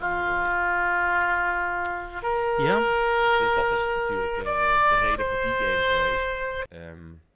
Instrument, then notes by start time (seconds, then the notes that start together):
oboe
0.00 F4
2.22 A#4
4.44 D5
5.18 C5